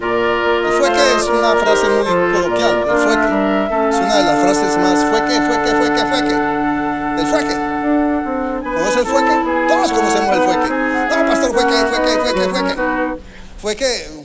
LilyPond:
<<
  \new Staff \with { instrumentName = "flute" } { \time 4/4 \tempo 4 = 146 d''4. dis''8 f''8 dis''8 d''4 | c''2 d''4. e''8~ | e''4. f''4. fis''4~ | fis''1~ |
fis''1~ | fis''4 gis''4 a''4 gis''4 | fis''2 gis''8 fis''8 e''4 | fis''8 e''8 dis''4 cis''4 b'4 | }
  \new Staff \with { instrumentName = "oboe" } { \time 4/4 ais'2 c''4 ais'4~ | ais'4 a'4 ais'4 f'4 | ais'4 a'2.~ | a'1~ |
a'1~ | a'4 b'4 a'4 gis'4 | cis''4 b'8 a'8 gis'2 | fis'4. b'4 ais'8 fis'4 | }
  \new Staff \with { instrumentName = "clarinet" } { \time 4/4 f'1 | g'4 f'2 d'4~ | d'4 cis'4 d'2~ | d'1~ |
d'1~ | d'2 e'2~ | e'4 dis'2 e'4 | cis'4 dis'8. e'16 fis'8 cis'8 dis'4 | }
  \new Staff \with { instrumentName = "bassoon" } { \time 4/4 ais,4 ais4 a4 ais4 | dis4 f4 ais,4 ais8 a8 | g4 a4 d2~ | d1~ |
d2. d'4 | c'4 b4 c'4 b4 | a4 b4 c'4 cis'4 | ais4 b4 fis4 b4 | }
>>